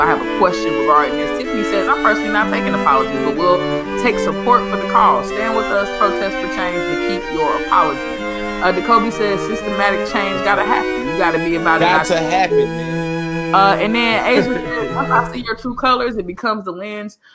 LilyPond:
<<
  \new Staff \with { instrumentName = "violin" } { \time 4/4 \tempo 4 = 125 a'8 b'8 cis''4 d''4 e''4 | fis''4 e''2 d''4 | b'8 c''8 d''2 e''8 f''8 | g''2 f''4 g''4~ |
g''4 f''2 dis''4~ | dis''4 e''4 fis''4 gis''4 | fis''2 gis''2~ | gis''4 fis''4. e''4. | }
  \new Staff \with { instrumentName = "violin" } { \time 4/4 e'4 a'4. gis'8 a'4~ | a'4 b'4 a'8 g'8 fis'4 | g'8 a'8 b'2 c''4 | d''4 c''4. ais'4. |
c''2 ais'2 | c''4 cis''4 b'2 | cis''4 b'2.~ | b'1 | }
  \new Staff \with { instrumentName = "viola" } { \time 4/4 cis'8 d'8 e'4 d'4 e'4 | d'4. c'16 b16 c'4 d'4~ | d'4 g'2.~ | g'8 f'8 dis'4 f'4 dis'4~ |
dis'2 d'4 g'4 | gis'2 fis'4 e'4~ | e'4 dis'4 e'2~ | e'2 dis'4 gis'4 | }
  \new Staff \with { instrumentName = "cello" } { \time 4/4 a2 b4 cis'4 | d'4 g4 a4 d4 | g2. c'4 | b4 c'4 d'4 dis'8 d'8 |
c'8 ais8 gis4 ais4 dis4 | gis4 cis'4 dis'4 e'4 | a4 b4 e2~ | e4 b2 e4 | }
>>